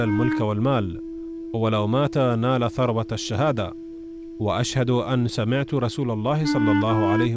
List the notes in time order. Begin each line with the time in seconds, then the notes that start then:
0.00 D#4
0.41 E4
6.41 D4
6.85 E4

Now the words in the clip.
الملك والمال ولو مات نال ثروة الشهادة. وأشهد أن سمعت رسول الله صلى الله عليه